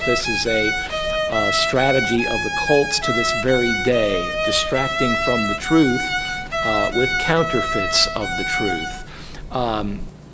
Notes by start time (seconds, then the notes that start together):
0.00 E5
0.24 G#5
0.45 F#5
0.89 D#5
1.31 E5
1.75 F#5
2.17 G#5
3.01 E5
3.47 F#5
3.92 D#5
4.73 E5
5.61 F#5
6.51 E5
6.91 F#5
7.36 E5
8.20 F#5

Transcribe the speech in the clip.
this is a uh, strategy of the cults to this very day, distracting from the truth uh, with counterfeits of the truth. Um,